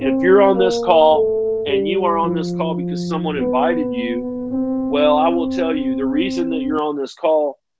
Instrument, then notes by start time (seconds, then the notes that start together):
tuba
0.00 C4
0.54 A#3
1.11 A3
1.67 G3
2.22 F3
3.38 B3
4.51 C4